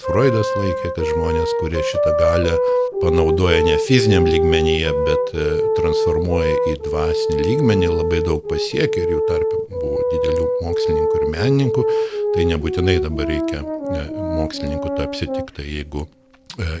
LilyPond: \new Staff \with { instrumentName = "horn" } { \time 4/4 \tempo 4 = 124 c''2 ais'4. c''8 | d''4 b'4 g'4 a'4 | g'2 b'4 a'4~ | a'4 b'4 a'2~ |
a'4. gis'8 a'2 | b'2 a'4. gis'8 | a'4 gis'4 fis'4 e'4 | dis'8 cis'8 dis'4 cis'4. c'8 | }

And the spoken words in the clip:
Freudas laikė, kad žmonės, kurie šitą galę panaudoja ne fiziniam lygmenyje, bet e, transformuoja į dvasinį lygmenį, labai daug pasiekia ir jų tarp buvo didelių mokslininkų ir menininkų, tai nebūtinai dabar reikia e, mokslininkų tapsi tik tai, jeigu e,